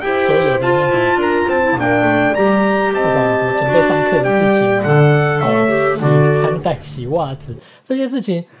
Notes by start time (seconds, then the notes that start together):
0.00 E4 G4 C5 G5
0.60 F4 A5
0.90 E4
1.16 D4 A#4 A#5
1.46 C4 C5 A5
1.63 E4
1.77 A#3 D4 D5 G5
2.02 A3
2.34 G3 G4 A#5
2.93 C4 D#5 A5
3.52 D5
3.65 D4 F#4
4.23 G3 G4 G5
4.83 D3 A4 F#5
5.39 A3 C#5 E5
5.68 G4
5.99 D3 F#4 A4 D5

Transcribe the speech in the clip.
所有的那种啊。那种什么准备上课的事情啦，哦，洗餐袋、洗袜子这些事情，